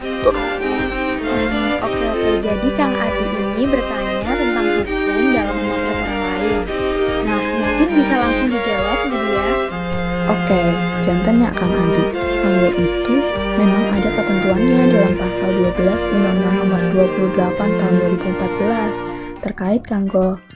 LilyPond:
<<
  \new Staff \with { instrumentName = "violin" } { \time 4/4 \tempo 4 = 99 dis''8 f''8 g''4 f''4 dis''4 | d''2 dis''4 f''4 | g''4 f''2 dis''4 | gis''4 g''4 f''4 e''4 |
f''2. dis''4 | f''4 d''4. dis''8 f''4 | c''4 d''2. | c''2 ais'2 | }
  \new Staff \with { instrumentName = "violin" } { \time 4/4 g'2 c''8 d''8 g'8 a'8 | b'2 c''4 ais'8 gis'8 | g'4 c''4 ais'8 gis'8 g'4 | c''4 ais'8 c''8 cis''4 c''4~ |
c''2. ais'4 | c''4 ais'2. | a'4 ais'4 f'4 g'4~ | g'4 f'2. | }
  \new Staff \with { instrumentName = "viola" } { \time 4/4 c'8 d'8 c'8 dis'4 d'8 dis'8 f'8 | g'2. f'4 | dis'2 d'4 dis'4~ | dis'8 d'8 dis'4 ais'8 gis'8 g'4 |
gis'2. g'4 | f'2 g'4 f'4~ | f'2 ais2~ | ais4 a4 d'2 | }
  \new Staff \with { instrumentName = "cello" } { \time 4/4 c'8 d'8 dis'8 c'8 a8 b8 c'4 | g2 c'4 d'4 | dis'4 gis4 ais4 c'8 ais8 | gis4 g8 gis8 ais4 c'4 |
f2. g4 | a4 ais4 g4 d8 dis8 | f4 ais,4 ais8 a8 g8 f8 | dis4 f4 ais,2 | }
>>